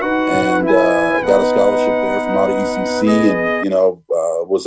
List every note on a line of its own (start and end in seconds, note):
0.00 0.62 D#4
0.00 0.61 F#4
0.00 3.64 B4
0.00 0.62 F#5
0.61 1.22 E4
0.61 1.23 E4
0.61 1.23 G#5
1.23 3.64 B3
1.23 3.05 D#4
1.23 3.05 F#5
3.05 3.64 G#4
3.05 3.64 D#5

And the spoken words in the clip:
and uh, got a scholarship there from out of ECC, and you know uh, was